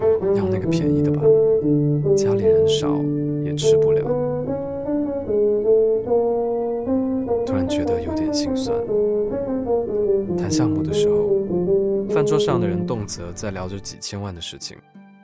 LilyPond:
\new Staff \with { instrumentName = "tuba" } { \time 4/4 \tempo 4 = 149 a8 g8 fis8 e8 d4 a4 | d4 g4 a4 d4~ | d4 a4 b4 cis'4 | d'8 cis'8 gis4 a4 ais4~ |
ais4 c'4 ais8 c'8 d'8 ais8 | dis'8 d'8 c'8 ais8 gis4 cis'8 c'8 | ais8 gis8 g8 f8 dis4 gis4 | g8 f8 g4 gis4 f4 | }